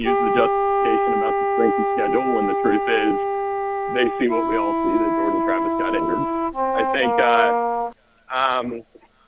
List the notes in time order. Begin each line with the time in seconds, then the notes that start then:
0.04 G4
4.25 E4
6.51 C4
6.98 A#3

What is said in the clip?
use the justification about the strength of schedule. When the truth is, they see what we all see that Jordan Travis got injured. I think, uh, um,